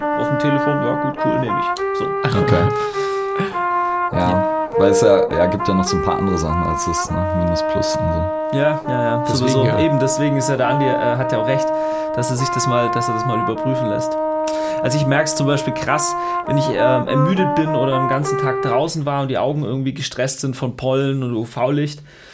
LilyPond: \new Staff \with { instrumentName = "trombone" } { \time 4/4 \tempo 4 = 102 d'2 dis'8 f'8 g'4 | gis'4 g'4 f'4 dis'4 | ais4 dis'8 f'8 g'4 f'4 | dis'2. d'4 |
dis'2 d'4 dis'4~ | dis'4 f'2 dis'4~ | dis'2. f'4 | dis'8 d'8 c'8 d'8 dis'8 f'8 g'4 | }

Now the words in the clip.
Auf dem Telefon, ja gut, cool, nehme ich. So. Okay. ja. Weil es ja, ja gibt ja noch so ein paar andere Sachen als das, ne? Minus, Plus und so. Ja, ja, ja. Deswegen, Sowieso. Ja. Eben, deswegen ist ja der Andi, äh, hat ja auch recht, dass er sich das mal, dass er das mal überprüfen lässt. Also ich merke es zum Beispiel krass, wenn ich ähm, ermüdet bin oder einen ganzen Tag draußen war und die Augen irgendwie gestresst sind von Pollen und UV-Licht,